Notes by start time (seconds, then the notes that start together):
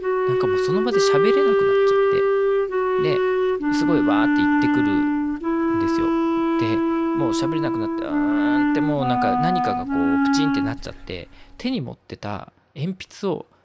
0.00 F#4
0.89 G4
2.68 F#4
3.59 D4
5.40 E4
8.07 D4
8.96 B3
9.84 C#4